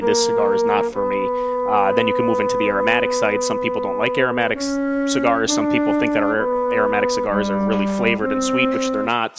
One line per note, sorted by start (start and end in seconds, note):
0.00 0.91 A#3
0.93 4.53 B3
4.53 5.44 C#4
5.47 6.37 D4
6.37 7.28 B3
7.29 8.19 G3
8.19 9.09 C4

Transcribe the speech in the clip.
This cigar is not for me. Uh, then you can move into the aromatic side. Some people don't like aromatics cigars. Some people think that our aromatic cigars are really flavored and sweet, which they're not.